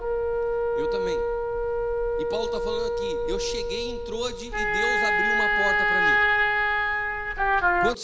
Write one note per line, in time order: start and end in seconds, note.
0.00 4.51 A#4
4.51 7.34 G#4
7.37 7.61 G4
7.61 7.89 F4